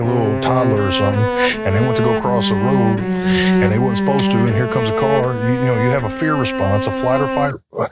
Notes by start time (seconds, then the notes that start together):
0.04 C3
0.77 C4
1.14 B3
1.52 A3
2.22 G3
3.00 F#3
3.72 G3
4.49 A3
5.24 B3
6.00 C4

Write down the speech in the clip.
a little toddler or something and they went to go cross the road and they wasn't supposed to, and here comes a car, you, you know, you have a fear response, a flight or fight,